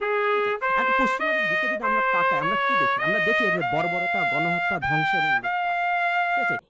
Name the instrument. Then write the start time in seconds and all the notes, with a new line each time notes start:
trumpet
0.01 G#4
0.61 C5
1.19 D#5
1.82 C5
2.41 C#5
2.98 D#5
3.60 F5
4.81 G5
5.43 F5